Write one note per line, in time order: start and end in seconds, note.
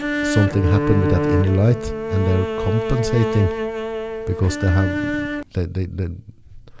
0.00 0.50 D4
0.51 1.45 D3
1.45 4.43 A3
4.47 5.43 D4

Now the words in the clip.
something happened with that inner light and they're compensating because they have they, they, they